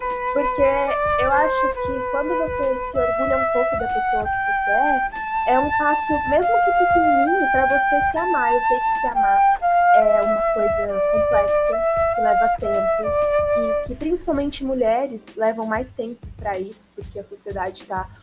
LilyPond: \new Staff \with { instrumentName = "flute" } { \time 4/4 \tempo 4 = 138 b'2 d''4 c''4 | b'2~ b'8. e''4~ e''16~ | e''8. fis''4 g''2 a''16~ | a''2~ a''8. f''4~ f''16~ |
f''8. g''2 a''4~ a''16~ | a''4 g''4 f''4 e''4~ | e''4 d''2 e''4 | f''4 e''4 d''2 | }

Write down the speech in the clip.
Porque eu acho que quando você se orgulha um pouco da pessoa que você é, é um passo, mesmo que pequenininho, para você se amar. Eu sei que se amar é uma coisa complexa, que leva tempo e que principalmente mulheres levam mais tempo para isso, porque a sociedade está